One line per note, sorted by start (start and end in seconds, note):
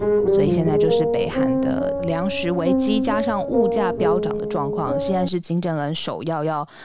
0.00 0.22 G#3
0.24 0.46 G3
0.46 0.65 F3
0.65 0.87 G#3
0.87 1.31 A#3
1.34 1.76 C4
1.76 2.64 C#4
2.64 3.08 C4
3.08 3.52 C#4
3.52 3.96 A#3
3.97 4.86 G#3
4.86 5.28 C#4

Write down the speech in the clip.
所以现在就是北韩的粮食危机，加上物价飙涨的状况，现在是金正恩首要要